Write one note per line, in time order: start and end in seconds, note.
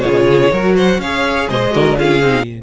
0.00 0.52 C#3
0.00 0.51 F4
0.00 0.52 G#4
0.00 0.73 C#5
0.52 0.98 F#3
0.52 1.02 F#4
0.52 0.76 A#4
0.76 1.00 C5
0.76 1.00 F#5
0.98 1.46 C#4
0.98 1.71 G#4
0.98 1.49 C#5
0.98 1.49 F5
1.48 1.97 G#3
1.48 1.73 C5
1.48 1.97 D#5
1.71 1.95 F#4
1.71 1.97 A#4
1.97 2.21 C#4
1.97 2.21 F4
1.97 2.43 G#4
1.97 2.43 F5
2.21 2.43 C4
2.21 2.43 D#4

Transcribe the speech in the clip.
la pandemia, con todo ahí